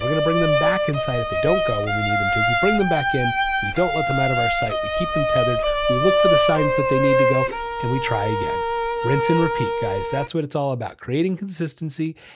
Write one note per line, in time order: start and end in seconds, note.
0.00 0.92 D5
0.93 1.86 D#5
1.86 2.80 F5
2.80 3.73 G5
3.75 4.69 F5
4.69 5.62 D#5
5.62 6.55 D5
6.55 7.49 C5
7.51 10.27 A#4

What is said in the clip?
We're going to bring them back inside if they don't go when we need them to. We bring them back in. We don't let them out of our sight. We keep them tethered. We look for the signs that they need to go and we try again. Rinse and repeat, guys. That's what it's all about creating consistency